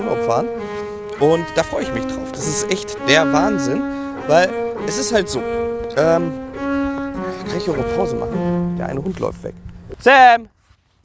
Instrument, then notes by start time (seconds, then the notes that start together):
double bass
0.00 A#3
0.58 G#3
1.19 D#4
1.80 C4
2.42 G#3
2.98 C#4
4.20 C4
4.46 A#3
4.80 G#3
5.36 A#3
5.94 C4
6.55 C#4
7.14 F#3
7.44 G#3
7.76 A#3
8.32 F3